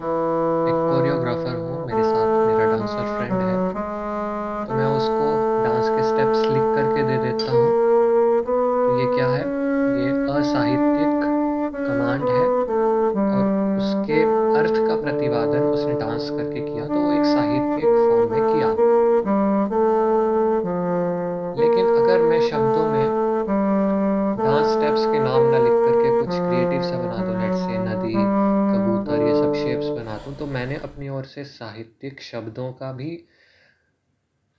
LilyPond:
\new Staff \with { instrumentName = "bassoon" } { \time 4/4 \tempo 4 = 64 e2 a4 gis8 fis8 | gis4 a2. | ais4 b4 cis'4 d'4~ | d'8 cis'8 b8 a8 g4 a4 |
d2 d'4 ais8 a8 | ais8 g8 a4 f4 ais4 | a4 g4 a4 ais4 | f4 fis4 g4 d4 | }